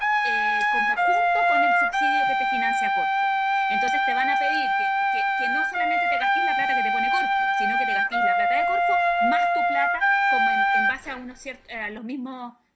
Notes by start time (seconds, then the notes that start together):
0.00 G#5
0.96 F5
1.92 G5
5.73 F5
6.20 G5
8.11 F5
10.00 G5